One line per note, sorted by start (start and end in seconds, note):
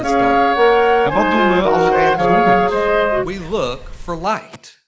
0.00 0.54 C#4
0.00 0.56 G#4
0.00 1.10 C#5
0.00 0.54 F5
0.54 1.10 A#3
0.54 1.10 A#4
0.54 1.07 F#5
1.07 1.34 D#4
1.07 1.63 C5
1.07 1.61 G#5
1.13 1.62 G#3
1.34 1.61 F4
1.61 2.16 D#3
1.61 2.14 F#4
1.61 1.91 A#4
1.61 2.17 F#5
1.91 2.17 C5
2.16 2.43 F3
2.16 3.11 G#4
2.16 2.70 C#5
2.16 2.70 F5
2.45 2.71 F#3
2.70 3.24 G#3
2.70 3.23 C5
2.70 3.25 D#5
3.11 3.24 F#4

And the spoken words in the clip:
is dark? En wat doen we als het ergens donker is? We look for light.